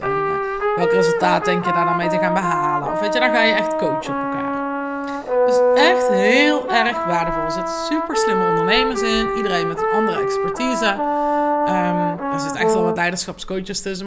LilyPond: \new Staff \with { instrumentName = "trombone" } { \time 4/4 \tempo 4 = 148 g'4. gis'8 ais'4 dis'8 gis'8 | f'4 dis'4 f'4 dis'4~ | dis'2 cis'2~ | cis'4 b2.~ |
b8 fis'8 e'2. | a'2 g'2 | a'4 g'4 e'4 d'4~ | d'2 cis'4 a4 | }